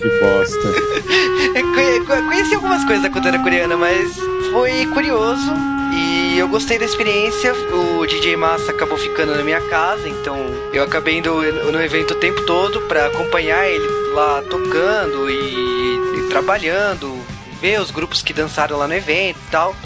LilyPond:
\new Staff \with { instrumentName = "clarinet" } { \time 4/4 \tempo 4 = 116 ais'4 gis'4 fis'4 f'4 | dis'4 cis'4 c'4 f'4 | fis'4 dis'4 cis'2~ | cis'4 gis'2.~ |
gis'1~ | gis'2 ais'4 gis'4~ | gis'4 ais'4 gis'2 | fis'4 gis'4 fis'2 | }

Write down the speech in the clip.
que bosta. Conheci algumas coisas da cultura coreana, mas foi curioso e eu gostei da experiência. O DJ Massa acabou ficando na minha casa, então eu acabei indo no evento o tempo todo para acompanhar ele lá tocando e, e trabalhando ver os grupos que dançaram lá no evento e tal.